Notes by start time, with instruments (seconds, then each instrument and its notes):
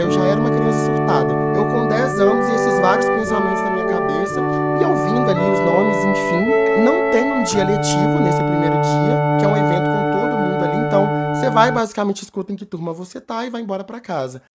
0.00 tuba D3, horn A3, saxophone F#4, trumpet D5
2.11 tuba G3, horn B3, saxophone G4
3.22 tuba F#3, horn A3, saxophone A4
3.79 saxophone G4
4.28 tuba D3, horn D4, saxophone F#4
5.35 tuba G3, saxophone B4, trumpet E5
6.43 tuba A3, horn C#4, saxophone A4
7.50 tuba D3, horn D4, trumpet F#5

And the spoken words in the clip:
Eu já era uma criança surtada. Eu com 10 anos e esses vários pensamentos na minha cabeça, e ouvindo ali os nomes, enfim. Não tem um dia letivo nesse primeiro dia, que é um evento com todo mundo ali. Então, você vai basicamente escuta em que turma você tá e vai embora para casa